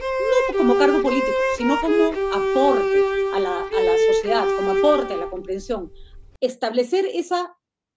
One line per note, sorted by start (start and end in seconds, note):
0.00 0.52 C5
0.52 1.05 G4
1.05 1.58 C5
1.58 1.85 A#4
1.85 2.12 G#4
2.14 3.70 G4
3.70 4.24 A4
4.25 5.31 G4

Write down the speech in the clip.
no como cargo político, sino como aporte a la, sociedad, como aporte a la comprensión. Establecer esa